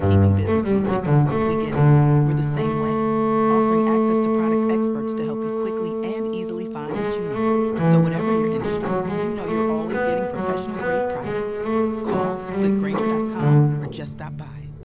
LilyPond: \new Staff \with { instrumentName = "double bass" } { \time 4/4 \tempo 4 = 139 g,4 a8 g8 fis8 d8 a4 | d2 a2~ | a1~ | a1 |
gis4 a4 e4 a4 | gis8 fis8 gis4 a4 b4 | fis4 b4 gis4 a4 | fis4 g4 a4 d4 | }